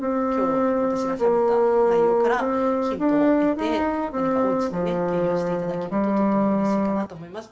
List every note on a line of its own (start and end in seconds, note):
0.00 1.18 C4
1.18 2.36 A#3
2.38 2.97 C4
2.98 3.56 D4
3.56 4.11 D#4
4.11 4.70 C4
4.72 5.89 F3
5.90 7.06 G3